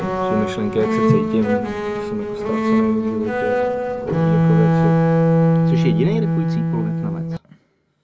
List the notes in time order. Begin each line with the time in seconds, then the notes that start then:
0.00 F#3
0.83 A3
1.43 B3
1.63 G#3
2.44 A3
3.26 B3
4.10 E3